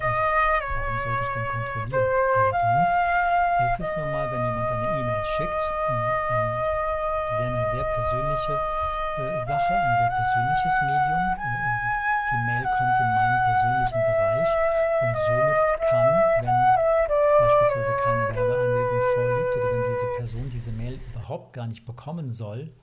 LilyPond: \new Staff \with { instrumentName = "flute" } { \time 4/4 \tempo 4 = 95 dis''4 cis''2 c''4 | f''2 dis''2~ | dis''1~ | dis''2. f''4 |
fis''2 gis''2 | fis''2 e''2 | dis''4 e''4 fis''8 e''8 d''4 | cis''4 b'2. | }